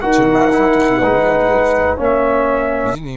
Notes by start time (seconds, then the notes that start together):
0.00 D#4 F#4 A#4 F#5
0.52 E4
0.99 G#3 D#4 B4
1.96 A#3 C#4 C#5
2.03 E5